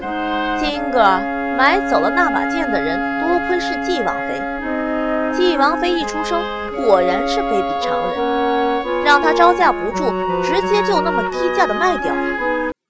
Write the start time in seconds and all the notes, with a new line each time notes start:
0.00 G#3 D#4 C5 F#5
0.72 C#3 C#4 G#4 F5
3.94 C#4
4.58 C4 D#4 D#5
5.29 G#5
5.99 G#3 G#4 C5
6.70 C#4 C#5 F5
7.79 B3
8.12 A#3 C#4 F#5
8.82 B3 F4 G#5
9.20 A#3
9.58 G#3
9.89 F#3 F#4 A#5
10.26 F3 B4
10.61 F#3 C#5
10.93 A#4
11.30 B3 D#5 G#5
11.67 G#3
11.98 C#4 F4 G#4
12.37 B3 D#4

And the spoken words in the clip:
今个买走了那把剑的人，多亏是纪王妃。纪王妃一出生，果然是非比常人，让他招架不住，直接就那么低价的卖掉了。